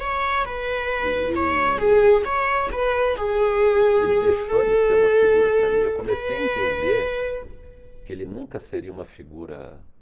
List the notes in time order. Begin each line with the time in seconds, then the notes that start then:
0.00 C#5
0.45 B4
1.35 C#5
1.78 G#4
2.24 C#5
2.72 B4
3.16 G#4
4.49 A4
6.08 B4